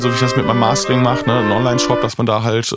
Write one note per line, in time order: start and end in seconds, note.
0.00 0.42 C4
0.00 1.26 G4
0.00 0.40 C5
0.00 0.42 D#5
0.40 0.84 G3
0.40 0.82 B4
0.40 0.82 D5
0.82 1.05 C4
0.82 1.04 C5
0.82 1.24 D#5
1.06 1.26 D4
1.06 1.22 A#4
1.22 1.68 D#4
1.22 2.09 F4
1.22 1.64 A4
1.22 1.67 C5
1.69 2.09 D4
1.69 2.09 B4
1.69 2.09 D5